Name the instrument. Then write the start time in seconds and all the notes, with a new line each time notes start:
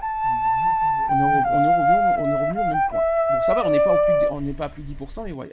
flute
0.00 A5
1.08 G5
1.44 F5
2.16 E5
2.54 F5
2.72 G5
2.91 E5
3.62 D5